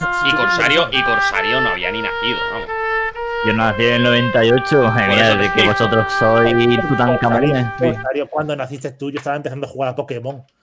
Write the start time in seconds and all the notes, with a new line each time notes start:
0.00 F4
0.92 G4
1.33 A4
1.81 A#4
2.67 A4
3.14 A#4
3.59 C5
4.47 G4